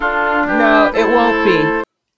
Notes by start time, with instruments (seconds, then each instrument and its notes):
0.00 clarinet D4, bassoon D4, oboe F4, flute A4
0.46 oboe G4, flute B4
0.92 bassoon A3, clarinet E4, oboe A4, flute C5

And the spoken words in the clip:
No, it won't be.